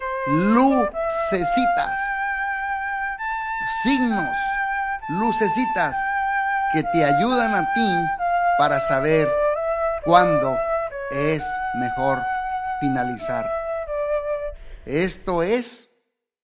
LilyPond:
\new Staff \with { instrumentName = "flute" } { \time 4/4 \tempo 4 = 132 c''4. d''8 e''4 f''4 | g''2. a''4~ | a''4 g''2 a''4~ | a''4 g''2 f''4 |
g''2 f''4 e''4 | d''4 e''4 d''4 e''4 | cis''4 fis''2.~ | fis''4 e''4. d''4. | }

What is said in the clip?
lucecitas, signos, lucecitas que te ayudan a ti para saber cuándo es mejor finalizar. Esto es